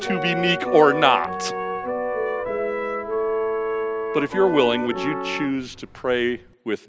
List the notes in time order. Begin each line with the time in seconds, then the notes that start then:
0.00 A#3 F#4 C#5 F#5
0.61 B3 B4 D5
1.24 F#3 A#4 C#5
1.82 B3 B4 D5
2.13 A3
2.45 G#3 E4 E5
3.05 A3 A4 C#5
4.30 B3 D4 F#4 B4
4.88 F#3 C#4 A4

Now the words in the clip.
to be meek or not. But if you're willing, would you choose to pray with